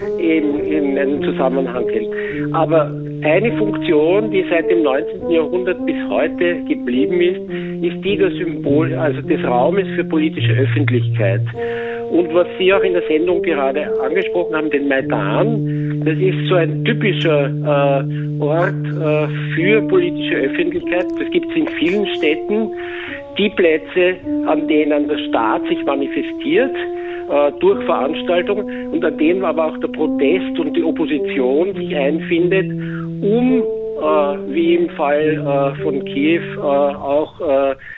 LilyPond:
\new Staff \with { instrumentName = "tuba" } { \time 4/4 \tempo 4 = 52 gis8 g8 f8 gis8 d4 dis'4 | a8 b8 c'4 g8 f8 dis8 c8 | f4 ais,4 ais4 a8 g8 | a4 d2.~ |
d4 d'4 e'4 f'4 | cis'4 d'4 e'4 f'4 | b2 c'4 g8 f8 | e4 a8 g8 fis8 d8 g4 | }